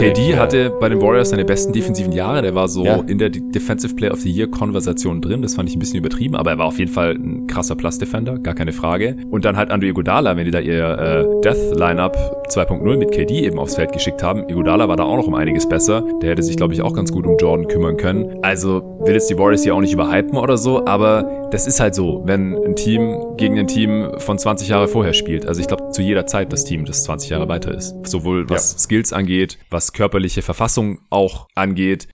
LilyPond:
\new Staff \with { instrumentName = "tuba" } { \time 4/4 \tempo 4 = 68 b4 g4 fis4 b4~ | b1~ | b1~ | b8 gis4 cis'4 gis4 cis'8~ |
cis'8 dis'4 e'4 e4 a8 | gis8 fis4 a8 d'4 cis'8 b8 | cis'4 fis8 gis8 ais8 c'8 cis'4 | gis4 cis'4 cis4 fis4 | }